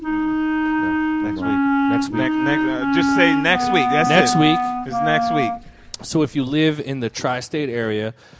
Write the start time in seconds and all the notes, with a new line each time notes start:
0.00 D#4
1.38 C#4
2.09 D#4
2.77 C#4
3.47 B3
4.88 A#3